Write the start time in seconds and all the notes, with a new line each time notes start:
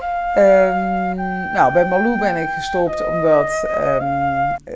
0.00 F5
1.16 G5
2.86 D#5
3.99 F5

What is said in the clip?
Eh, ehm, nou, bij Malou ben ik gestopt omdat um,